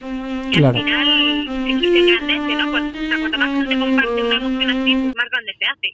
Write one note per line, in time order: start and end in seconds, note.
0.01 0.74 C4
0.75 1.46 D4
1.46 1.80 C4
1.80 2.17 F4
2.20 2.93 D4
2.94 3.30 D#4
3.34 3.65 C#4
3.65 4.01 C4
4.02 4.38 A#3
4.39 5.12 C4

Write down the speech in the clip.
que Claro. al final se, se engrandece, ¿no? Cuan- o sea, cuanta más gente comparte una emoción así, pues más grande se hace.